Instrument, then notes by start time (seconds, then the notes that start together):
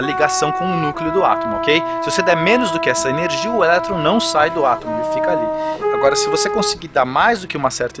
trombone
0.00 F#4
0.94 E4
4.82 D#4
5.80 G#4